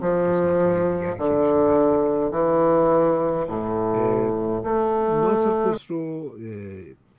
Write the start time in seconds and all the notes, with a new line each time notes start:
0.00 F3
1.17 D3
2.31 E3
3.47 A2
4.63 A3